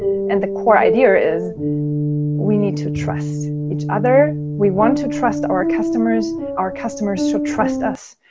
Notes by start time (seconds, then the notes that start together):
0.00 G3
0.78 A3
1.56 D3
4.79 D4
5.59 E4
6.38 C#4
7.16 D4
7.59 C4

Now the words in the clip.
And the core idea is we need to trust each other. We want to trust our customers. Our customers should trust us.